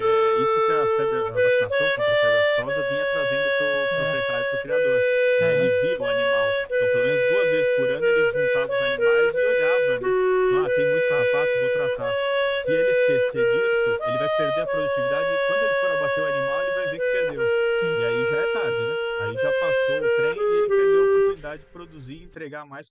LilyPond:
\new Staff \with { instrumentName = "clarinet" } { \time 4/4 \tempo 4 = 90 a'2 b'8 cis''8 d''4 | cis''2. b'4~ | b'4 cis''4 b'2 | ais'8 b'8 cis''8 ais'8 b'4 fis'4 |
b'2 cis''4 b'4 | ais'4 dis''4 cis''2~ | cis''4. b'8 ais'2~ | ais'4 c''4 ais'8 gis'8 g'4 | }